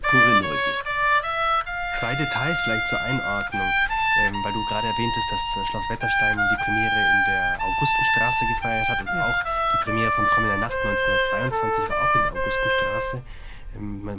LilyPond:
\new Staff \with { instrumentName = "oboe" } { \time 4/4 \tempo 4 = 146 d''4 cis''4 d''4 e''4 | f''1~ | f''8 g''4 a''4 ais''4.~ | ais''2~ ais''8 g''4 f''8 |
g''2~ g''8 a''4.~ | a''4 g''4 f''4 e''4 | d''2 c''2 | a'4 d''4 c''2 | }